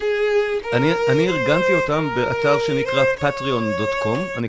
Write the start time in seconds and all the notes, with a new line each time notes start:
0.00 G#4
0.63 A#4
1.26 C5
1.91 A#4
2.84 C5
3.18 C#5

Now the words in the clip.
אני, אני ארגנתי אותם באתר שנקרא patreon.com, אני